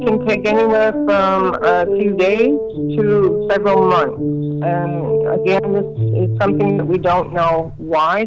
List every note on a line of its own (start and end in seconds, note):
0.00 0.46 B3
0.48 0.91 C#4
0.91 1.14 D4
1.15 1.37 C#4
1.37 1.59 B3
1.59 1.82 A3
1.85 2.28 G3
2.28 2.74 A3
2.74 3.20 D3
3.23 3.69 G#3
3.69 4.16 A3
4.16 5.06 D3
5.06 5.96 A3
5.96 6.42 A2
6.45 6.91 D3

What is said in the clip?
can take anywhere from a few days to several months. And again, this is something that we don't know why